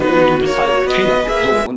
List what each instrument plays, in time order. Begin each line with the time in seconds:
0.00 cello B3, viola D#4 F#4, violin B4
0.41 cello A#3, viola F#4, violin C#5
0.83 cello B3, viola B4, violin D#5
1.23 cello A#3, viola G#4, violin E5
1.50 cello G#3